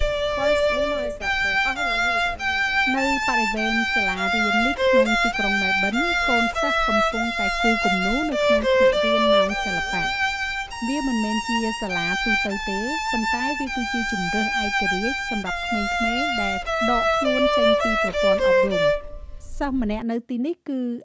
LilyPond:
\new Staff \with { instrumentName = "violin" } { \time 4/4 \tempo 4 = 101 d''2 g''4 f''4 | g''4 a''4 g''4 f''4 | c''8 f''8 g''4 f''4 e''4 | f''2 d''8 c''8 d''4 |
g''2 ais''2 | g''4 a''2 g''4~ | g''2 f''2 | e''4 d''4 e''8 d''8 c''8 d''8 | }